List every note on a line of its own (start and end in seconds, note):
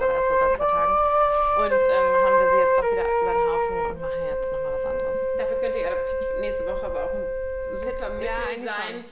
0.00 0.57 C5
0.58 1.70 D5
1.70 2.81 C5
2.81 3.94 A#4
3.94 8.46 C5